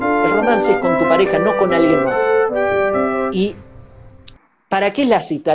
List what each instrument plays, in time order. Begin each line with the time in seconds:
0.00 tuba D4, trombone F4, horn A4, trumpet F5
0.38 tuba B3, trombone D4, trumpet G5
0.44 horn G4
0.64 trumpet F5
0.80 tuba C4, trombone E4, horn C5, trumpet E5
1.03 trombone F4
1.24 tuba G3, trombone G4, horn B4, trumpet D5
1.68 tuba C4, horn C5, trumpet E5
1.88 tuba B3
2.06 tuba A3, trombone A4, trumpet F#5
2.48 tuba B3, trombone G4, horn D5
2.55 trumpet G5
2.71 tuba G3
2.93 tuba C4, trumpet E5
3.11 horn C5